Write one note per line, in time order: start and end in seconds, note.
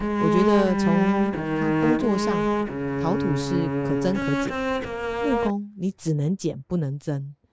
0.00 0.66 G#3
0.66 1.33 G3
1.35 2.00 D#3
2.00 2.67 G#3
2.68 4.15 C#3
4.15 4.48 C#4
4.48 4.82 C4
4.84 5.50 A#3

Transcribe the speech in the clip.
我觉得从他工作上，陶土是可增可减，木工你只能减不能增。